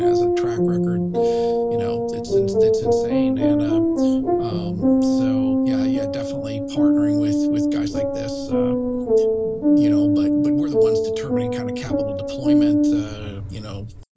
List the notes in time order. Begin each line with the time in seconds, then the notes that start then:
0.00 F4
0.56 F3
1.13 A#3
2.30 G3
2.53 A3
2.84 A#3
3.09 C4
3.40 D4
3.68 E4
3.95 C4
4.26 F4
4.49 F3
4.81 C4
5.93 C#4
6.75 D4
7.93 C#4
8.50 B3
9.06 A3
9.61 D4
10.72 A3
11.29 B3
11.89 C#4
12.43 D4